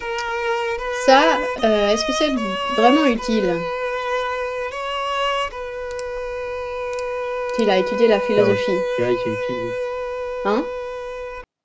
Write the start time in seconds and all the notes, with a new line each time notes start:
0.00 A#4
0.78 B4
1.58 D#5
2.36 C#5
3.17 B4
4.71 C#5
5.51 B4